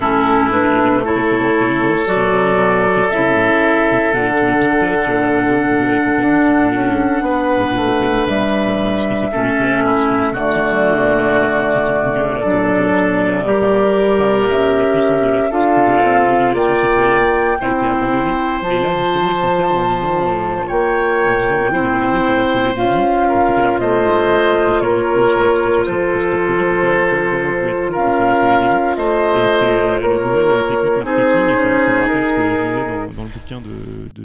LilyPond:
<<
  \new Staff \with { instrumentName = "flute" } { \time 4/4 \tempo 4 = 58 a'8 b'8 cis''4 d''4 e''4 | fis''1 | e''2 d''2~ | d''2 e''4 f''4 |
g''2 a''2 | g''2 f''4 dis''4 | cis''4 c''2 f''4 | dis''4 cis''4 c''4 ais'4 | }
  \new Staff \with { instrumentName = "oboe" } { \time 4/4 e'4 a'2.~ | a'2. b'4~ | b'4 a'8 e'8 fis'2 | a'4 ais'2 a'4 |
d''4 c''2. | cis''4 c''4. ais'8 c''4 | ais'4 a'2 ais'4 | c''4 ais'4 gis'2 | }
  \new Staff \with { instrumentName = "clarinet" } { \time 4/4 cis'8 d'8 e'4 fis'4 e'4 | d'1~ | d'4 cis'4 a2 | d'4 g'2 f'4~ |
f'4 e'4 f'2~ | f'4 e'4 f'2~ | f'1~ | f'2 dis'2 | }
  \new Staff \with { instrumentName = "bassoon" } { \time 4/4 a2 fis4 cis4 | d2 d'8 cis'8 b8 a8 | g4 a4 d2 | fis4 g4 cis'4 d'8 c'8 |
ais4 c'4 f2 | ais4 c'4 cis'4 a4 | ais4 f2 cis'4 | a4 ais4 c'8 cis'8 dis'4 | }
>>